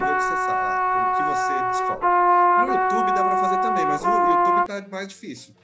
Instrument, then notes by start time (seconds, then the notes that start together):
trombone
0.00 F#4
2.02 F4
2.67 F#4
4.03 F4